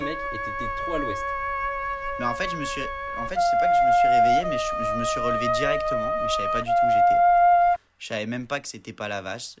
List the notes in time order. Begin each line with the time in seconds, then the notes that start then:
0.00 C#5
3.34 F5
4.41 D#5
6.65 F5